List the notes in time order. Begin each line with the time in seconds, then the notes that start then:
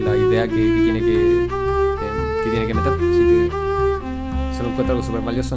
0.00 F#4
0.49 E4
0.98 F4
1.49 G4
1.97 A4
2.74 G4
2.98 F4
3.51 G4
4.00 C4